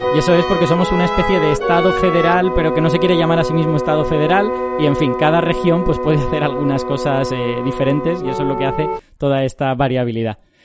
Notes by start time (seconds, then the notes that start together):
0.00 B3 F#4 B4 D#5
0.78 G#3 G#4 E5
1.59 A#3 F#4 C#5 F#5
2.01 E5
2.35 B3 B4 D#5
8.18 F#3 A4